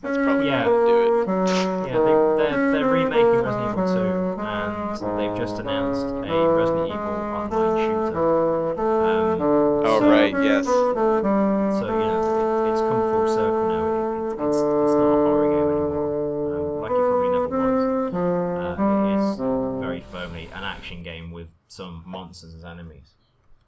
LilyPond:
\new Staff \with { instrumentName = "bassoon" } { \time 4/4 \tempo 4 = 96 cis'4 ais4 fis4 dis4 | cis'8 c'8 ais8 gis8 fis4 gis4 | gis,4 cis4 e4 gis4 | a4 e4 a4 d4 |
d'8 cis'8 b8 a8 g4 a4~ | a2. d4~ | d2. b4 | c'4 f4 g4 c4 | }